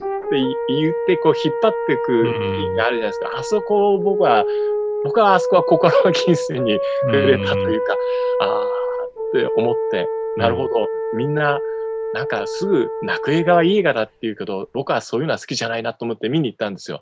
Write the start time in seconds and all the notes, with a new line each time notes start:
0.00 G4
0.23 G#4
0.42 A#4
3.90 G#4
5.25 B4
6.54 C#5
7.38 B4
9.16 A4